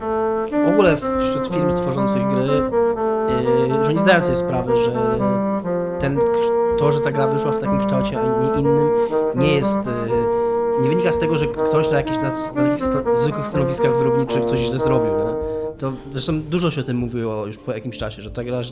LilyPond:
\new Staff \with { instrumentName = "bassoon" } { \time 4/4 \tempo 4 = 122 a4 d'4 c'4 f4 | g4 c'8 ais8 a4 ais8 a8 | g8 f4 ais8 a8 g4 f8~ | f8 ais2 a4 g8~ |
g8 a4 ais4 dis8 f8 g8 | gis8 ais2. dis8~ | dis8 dis'4 d'8 c'8 ais8 gis8 f8 | ais4 ais,4 dis2 | }